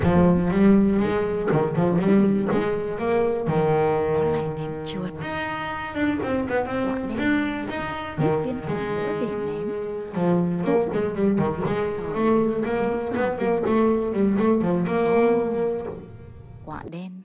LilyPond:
\new Staff \with { instrumentName = "double bass" } { \time 4/4 \tempo 4 = 121 f4 g4 gis4 dis8 f8 | g4 gis4 ais4 dis4~ | dis2~ dis8 dis'4. | d'8 c'8 b8 c'4 d'4 dis'8~ |
dis'8 dis4 gis2~ gis8~ | gis8 f4 ais8 gis8 g8 dis8 gis8~ | gis8 a4 ais4 b8 ais8 a8~ | a8 g8 a8 f8 ais2 | }